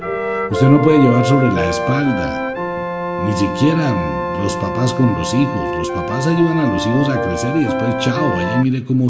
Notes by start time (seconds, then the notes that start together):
0.00 G3 G4 A#4 E5
0.49 A3 F4 C5 F5
0.77 A#4
1.01 C5
1.53 A#3 D5 G5
2.03 C4 E4 C5
2.54 F3 F4 A5
5.57 F4
5.87 G5
6.09 A5
6.35 E4
6.60 D4 D5
6.91 C4
7.14 A#3 G5
7.62 C4 E4 C5
8.13 F3 F4 A5
8.39 E4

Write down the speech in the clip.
Usted no puede llevar sobre la espalda, ni siquiera los papás con los hijos. Los papás ayudan a los hijos a crecer y después, chao, vaya y mire cómo